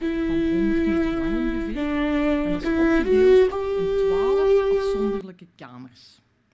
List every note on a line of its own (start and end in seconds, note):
0.01 1.74 E4
1.74 2.61 D4
2.64 3.04 E4
3.04 3.48 F#4
3.50 5.21 G4